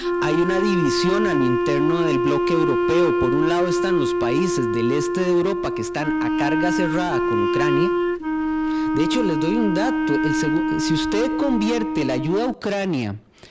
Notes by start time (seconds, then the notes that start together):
0.00 F4
5.99 D#4
7.08 F4
8.19 D#4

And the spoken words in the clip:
hay una división a lo interno del bloque europeo, por un lado están los países del este de Europa que están a carga cerrada con Ucrania, de hecho, les doy un dato. El si usted convierte la ayuda a Ucrania